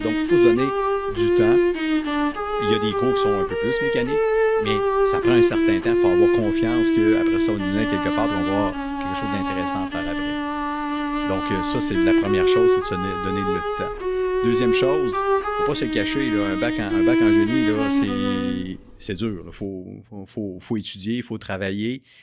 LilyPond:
\new Staff \with { instrumentName = "viola" } { \time 4/4 \tempo 4 = 103 dis'8 f'8 g'4 f'4 dis'8 d'8 | gis'4 g'4 ais'4 a'4 | g'4 f'8 e'8 f'4 e'4~ | e'4 d'2 cis'4~ |
cis'4 d'2.~ | d'8 e'8 fis'4 gis'2 | fis'2 g'8 gis'8 dis'4~ | dis'4 e'4 dis'8 cis'8 b4 | }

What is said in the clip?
Donc, il faut se donner du temps. Il y a des cours qui sont un peu plus mécaniques, mais ça prend un certain temps. Il faut avoir confiance que après ça, on va nous mener quelque part et qu'on va avoir quelque chose d'intéressant à faire après. Donc, euh, ça, c'est la première chose, c'est de se donner le temps. Deuxième chose, faut pas se cacher, là, un bac en, un bac en génie, là, c'est, c'est dur. Il faut, faut, faut, étudier, faut travailler.